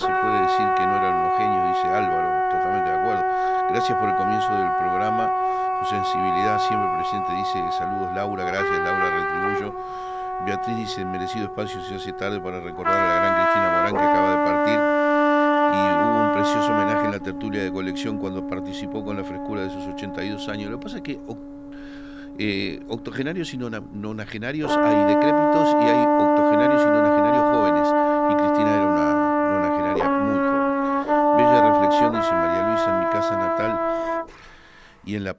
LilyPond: \new Staff \with { instrumentName = "trombone" } { \time 4/4 \tempo 4 = 56 fis'1~ | fis'1 | g'4 fis'2. | e'4 d'2. |
cis'1~ | cis'2. d'4~ | d'1 | cis'4 d'4 e'2 | }